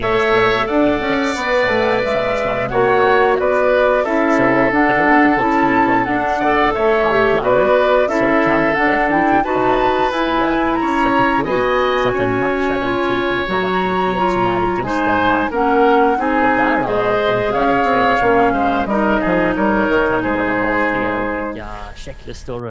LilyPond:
<<
  \new Staff \with { instrumentName = "flute" } { \time 4/4 \tempo 4 = 89 e''4 fis''2 e''4 | fis''4 d''4 e''4 fis''4 | a''4 fis''4 e''4 d''4 | e''4 fis''8 g''8 a''4 gis''4 |
ais''4 gis''2. | ais''2 gis''4 fis''4 | gis''4 dis''4 f''2 | dis''4 cis''4 c''2 | }
  \new Staff \with { instrumentName = "oboe" } { \time 4/4 cis''4 d''2. | cis''4 b'4 a'2~ | a'4. d''8 cis''4 b'4 | a'2 b'2 |
cis''4 dis''4 cis''2~ | cis''2 c''4 ais'4 | gis'4 c''4 cis''4. c''8 | ais'8 gis'8 ais'4 gis'2 | }
  \new Staff \with { instrumentName = "clarinet" } { \time 4/4 a'2 b'2 | fis'2 e'4 d'4 | e'4 d'8 a'4 g'8 fis'4 | e'4 d'8 e'8 fis'4 e'4~ |
e'4 fis'2 f'4 | fis'4 f'4 dis'4 cis'4 | dis'4 gis'2 cis'4 | dis'1 | }
  \new Staff \with { instrumentName = "bassoon" } { \time 4/4 a4 d'8 cis'8 b8 a8 gis4 | ais4 b4 cis'4 d'4 | cis'4 d'4 a4 b4 | cis'4 d'4 dis'4 e'4 |
cis'4 b4 cis'2 | fis2 gis4 ais4 | c'4 gis4 cis'8 c'8 ais8 gis8 | g8 f8 g8 dis8 gis2 | }
>>